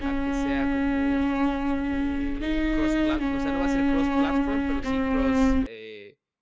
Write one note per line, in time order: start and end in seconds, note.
0.00 2.41 C#4
2.41 3.19 D#4
3.19 4.81 C#4
4.83 5.64 C4